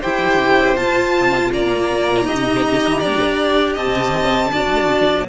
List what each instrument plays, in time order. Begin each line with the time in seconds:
0.00 cello E4, viola G4, violin C5 G5
0.75 cello F4, viola F4, violin A5
1.52 cello A#3, violin D5 A#5
2.24 cello D#4, viola G4, violin D#5
2.99 cello D4, violin D5
3.73 cello C4, violin D#5 A5
4.52 cello D4, viola F#4, violin D5